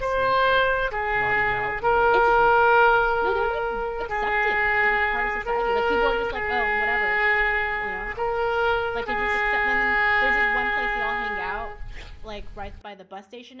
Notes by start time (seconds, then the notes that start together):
0.00 C5
0.91 G#4
1.82 A#4
4.09 G#4
5.45 A#4
6.33 G#4
8.17 A#4
9.06 G#4